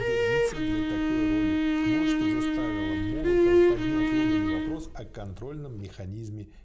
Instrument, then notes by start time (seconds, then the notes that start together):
viola
0.00 A#4
0.52 D#4
3.24 F4
3.76 D#4